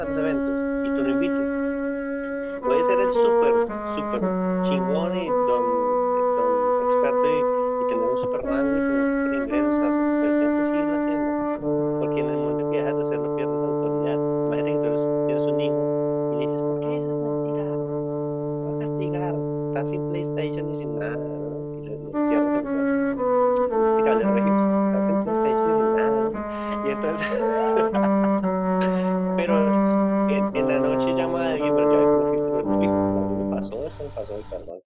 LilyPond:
\new Staff \with { instrumentName = "bassoon" } { \time 4/4 \tempo 4 = 57 cis'2~ cis'8 b8 ais8 gis8 | fis4 b2. | cis'4 d'2 d4~ | d1~ |
d1~ | d4 d'8 cis'8 b8 a8 g4 | a4 gis4 a8 g8 fis4 | g4 c4 d4 g,4 | }